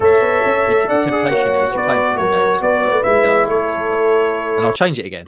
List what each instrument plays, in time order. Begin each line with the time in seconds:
0.00 tuba A3, trombone A4, horn C#5, trumpet E5
0.21 tuba B3
0.45 tuba C#4
0.67 tuba A3
0.87 tuba D4, horn D5, trumpet F#5
1.11 trombone G#4
1.28 tuba A#3, trombone F#4, horn C#5
1.71 tuba B3, horn B4, trumpet D5
2.17 tuba F#3, horn A#4, trumpet C#5
2.60 tuba B3, horn B4, trumpet D5
2.91 tuba A3
3.03 tuba G#3, trombone E4, trumpet E5
3.47 tuba A3, horn A4, trumpet C#5